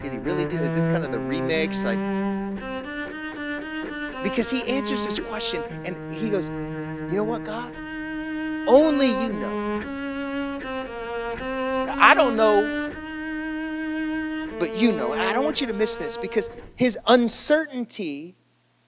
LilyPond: \new Staff \with { instrumentName = "cello" } { \time 4/4 \tempo 4 = 116 c8 d8 e4 c4 g4~ | g4 c'8 d'8 dis'8 d'8 dis'8 d'8 | c'8 ais8 gis4 ais4 dis4~ | dis2. dis'4~ |
dis'4 c'4 gis4 cis'4~ | cis'8 c'8 ais4 c'4 cis'4 | d'4 dis'2. | a2 ais2 | }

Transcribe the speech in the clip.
did he really do? Is this kind of the remix? Like, because he answers this question and he goes, You know what, God? Only you know. I don't know, but you know. I don't want you to miss this because his uncertainty